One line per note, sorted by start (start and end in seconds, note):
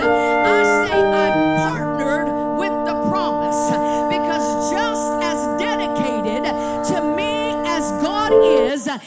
0.00 0.43 A#3
0.00 0.87 D4
0.00 8.27 A#4
0.00 0.87 F5
0.43 0.86 G#3
0.87 1.30 G3
0.87 1.74 D#4
0.87 1.72 G5
1.30 1.72 D#3
1.72 8.24 A#3
1.72 8.70 D4
1.72 8.68 F5
8.28 8.70 A3
8.28 8.70 C5